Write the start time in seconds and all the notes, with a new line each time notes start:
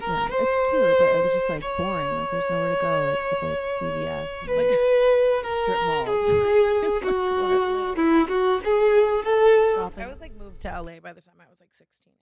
0.00 A#4
0.30 C5
1.61 C#5
4.47 B4
5.43 A#4
6.06 G#4
7.03 F#4
7.96 E4
8.28 F#4
8.64 G#4
9.24 A4